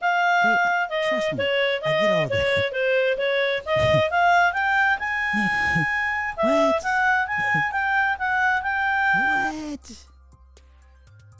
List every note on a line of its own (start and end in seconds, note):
0.01 0.89 F5
0.89 1.34 D#5
1.37 1.81 C#5
1.81 2.27 D#5
2.29 2.71 C#5
2.71 3.17 C5
3.17 3.62 C#5
3.65 4.10 D#5
4.10 4.52 F5
4.52 4.98 G5
4.99 6.35 G#5
6.36 6.81 E5
6.82 7.27 F#5
7.27 7.71 G#5
7.71 8.17 G5
8.18 8.62 F#5
8.62 9.51 G5